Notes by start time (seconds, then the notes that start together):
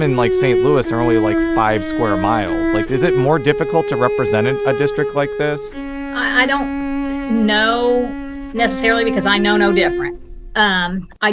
0.00 F#4
0.84 E4
1.64 D#4
2.46 E4
2.88 F#4
3.27 G#4
5.72 C#4
8.55 C4
9.34 F4